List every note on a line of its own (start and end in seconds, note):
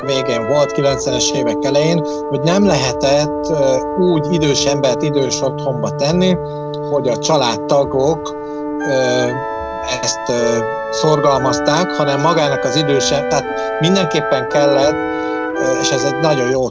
0.00 1.04 C#4
0.00 1.03 E4
0.00 10.34 A4
0.00 1.01 E5
1.01 4.14 D4
1.01 9.30 D4
1.01 8.77 F#5
4.15 7.24 D3
7.24 9.29 D4
8.79 9.28 G5
9.28 10.33 C#4
9.28 10.34 E4
9.28 11.34 A5
10.34 11.38 A3
10.34 12.41 A4
10.34 11.35 C#5
11.35 12.40 D4
11.35 13.42 D5
11.35 12.41 F#5
12.40 12.92 C#4
12.40 13.42 B4
12.40 14.49 G5
12.92 13.44 B3
13.42 14.49 C#4
13.42 15.49 A4
13.42 14.49 E5
14.49 15.52 D#4
14.49 16.55 B4
14.49 15.53 F#5
15.52 16.55 E4
15.52 16.55 G4
15.52 16.55 G5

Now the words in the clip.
végén volt, 90-es évek elején, hogy nem lehetett uh, úgy idős embert idős otthonba tenni, hogy a családtagok uh, ezt szorgalmazták, hanem magának az idősen, tehát mindenképpen kellett és ez egy nagyon jó